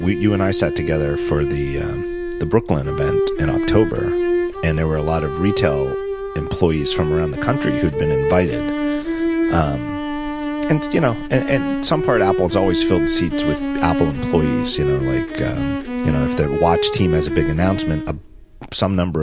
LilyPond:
\new Staff \with { instrumentName = "viola" } { \time 4/4 \tempo 4 = 106 f'1~ | f'4 g'4 e'4 f'4 | g'1 | fis'4 d'4 a'4 d'4 |
e'4 d'2. | cis'4 fis'4 e'4. d'8 | cis'4 b4 fis'8 e'8 dis'8 cis'8 | b4 gis'4 fis'8 e'8 dis'4 | }